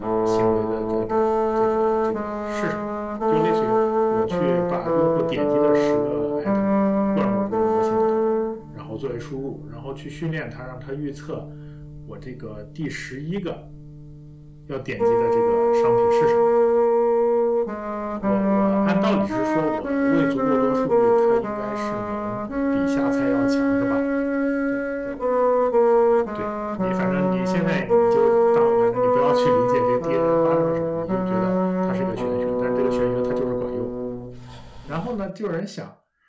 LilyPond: \new Staff \with { instrumentName = "bassoon" } { \time 4/4 \tempo 4 = 56 a,4 a4 gis4 a4 | f8 e8 d4 g4 a4 | d1~ | d2 ais2~ |
ais8 gis8 g4 dis'8 cis'8 c'8 ais8 | gis4 cis'2~ cis'8 b8 | ais8 gis8 fis4 ais4 b4 | e4 fis4 b,2 | }